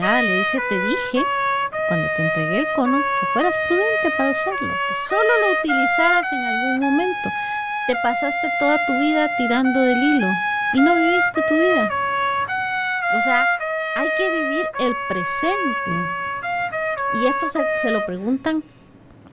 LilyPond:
\new Staff \with { instrumentName = "trumpet" } { \time 4/4 \tempo 4 = 106 dis''4 b'4 cis''4 dis''4~ | dis''4 cis''4 dis''2 | cis''4 dis''4 f''4 fis''4 | gis''2 f''2~ |
f''4 fis''4 gis''4 f''4 | dis''4 cis''4 fis''4 f''4 | dis''2 cis''2~ | cis''4 f''8 dis''8 cis''4 dis''4 | }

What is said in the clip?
hada le dice, te dije cuando te entregué el cono que fueras prudente para usarlo, que solo lo utilizaras en algún momento. Te pasaste toda tu vida tirando del hilo y no viviste tu vida. O sea, hay que vivir el presente. Mm. Y esto se, se lo preguntan